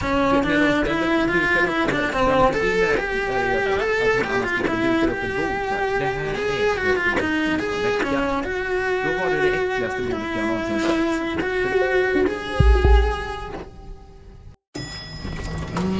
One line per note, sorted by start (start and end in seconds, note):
0.01 0.43 C#4
0.43 0.85 D4
0.86 1.28 E4
1.28 1.67 F4
1.67 1.88 E4
1.91 2.12 D4
2.12 2.53 C4
2.53 2.95 A4
2.97 3.79 G4
3.79 4.22 A4
4.23 4.43 G4
4.43 4.64 F4
4.67 5.08 E4
5.08 6.35 G4
6.35 6.77 G#4
6.77 6.96 F#4
6.96 7.17 F4
7.20 7.59 D#4
7.59 8.01 G#4
8.02 8.43 C#4
8.43 10.11 F#4
10.11 11.38 E4
11.40 12.25 F#4
12.27 13.53 G#4